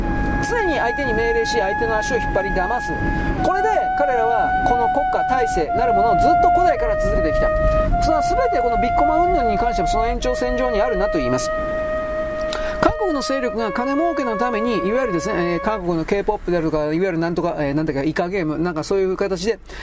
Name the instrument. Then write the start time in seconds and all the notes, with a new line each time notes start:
flute
0.00 G#5
3.36 F#5
5.66 F5
6.74 D#5
7.90 F5
10.19 D#5
13.57 C#5